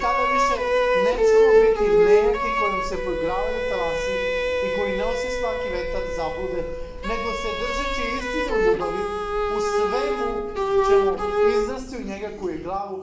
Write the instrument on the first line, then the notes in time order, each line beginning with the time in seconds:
viola
0.00 C#5
0.56 B4
1.17 A4
1.75 G#4
2.33 C#5
2.92 B4
7.03 C#5
8.20 B4
8.49 A4
8.79 G#4
10.55 G4
11.17 G#4